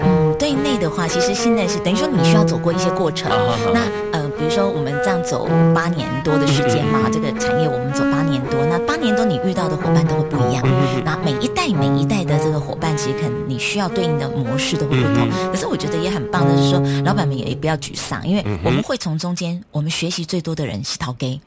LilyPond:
\new Staff \with { instrumentName = "double bass" } { \time 4/4 \tempo 4 = 110 dis4 gis4 b8 ais8 gis8 fis8 | e4 fis4 b8 ais8 gis4 | ais4 b4 e4 dis'8 cis'8 | b8 a4 b4 cis'4 ais8~ |
ais8 b4 fis8 e8 dis8 b,8 fis8~ | fis8 gis4 cis4 dis4 gis8~ | gis4. ais4 c'8 gis8 cis'8 | fis4 gis4 cis2 | }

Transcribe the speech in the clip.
嗯，对内的话，其实现在是等于说你需要走过一些过程。那呃，比如说我们这样走八年多的时间嘛，这个产业我们走八年多，那八年多你遇到的伙伴都会不一样。那每一代每一代的这个伙伴，其实可能你需要对应的模式都会不同。可是我觉得也很棒的是说，老板们也不要沮丧，因为我们会从中间，我们学习最多的人是陶给。